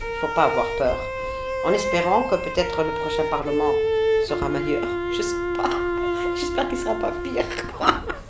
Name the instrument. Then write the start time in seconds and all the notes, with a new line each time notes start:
violin
0.00 A#4
0.86 C5
2.56 A#4
3.45 A4
4.29 F4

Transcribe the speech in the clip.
Il faut pas avoir peur. En espérant que peut-être le prochain Parlement sera meilleur. Je sais pas. J'espère qu'il sera pas pire.